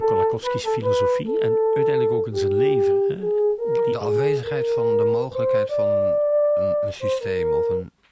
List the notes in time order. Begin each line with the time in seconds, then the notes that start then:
0.00 A4
0.42 B4
0.64 A4
0.82 B4
1.25 A4
2.32 G4
3.19 G#4
3.58 A#4
3.99 G#4
4.43 A#4
5.30 C5
5.68 D5
7.00 C5
7.20 A#4